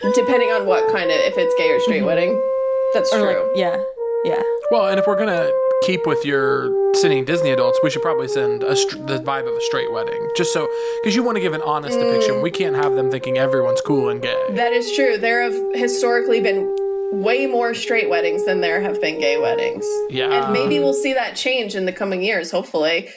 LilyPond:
\new Staff \with { instrumentName = "horn" } { \time 4/4 \tempo 4 = 91 b'4 a'8 c''8 b'4 c''4~ | c''2 ais'4 d''4 | c''4 ais'8 gis'8 g'4 c''4 | ais'8 gis'8 g'8 dis'8 ais'2~ |
ais'2 c''4 g'4 | c''4 gis'8 c''8 ais'8 gis'8 g'4~ | g'2. gis'4~ | gis'4 ais'4 gis'8 g'8 gis'4 | }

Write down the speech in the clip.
depending on what kind of if it's gay or straight mm-hmm. wedding. That's Or true. like, yeah. Yeah. Well, and if we're gonna keep with your sending Disney adults, we should probably send a str- the vibe of a straight wedding, just so because you want to give an honest depiction. Mm. We can't have them thinking everyone's cool and gay. That is true. There have historically been way more straight weddings than there have been gay weddings. Yeah. And maybe we'll see that change in the coming years, hopefully.